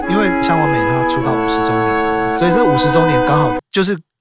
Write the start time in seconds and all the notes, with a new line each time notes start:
0.00 C#4 E4 G#4 G#5
0.59 B3
1.20 A3 C#5 F#5
2.39 B3 D#4 B4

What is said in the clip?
因为香港美他出道五十周年了。所以这五十周年刚好就是